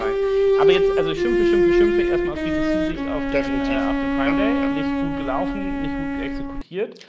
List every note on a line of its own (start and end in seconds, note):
0.00 1.16 G4
1.16 2.33 F4
2.34 2.93 D#4
2.95 6.61 C#4